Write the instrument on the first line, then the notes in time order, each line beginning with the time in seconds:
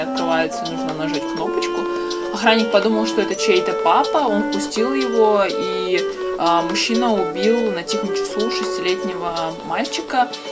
clarinet
0.00 C4
0.47 A#3
0.70 C4
0.97 D4
1.18 E4
1.43 F4
2.40 A#4
2.87 E4
3.34 A4
4.24 D4
4.75 G4
5.49 A4
5.90 G4
6.14 F#4
6.38 E4
6.85 F#4
7.12 A4
7.34 B4
7.85 A4
8.06 G4
8.30 F#4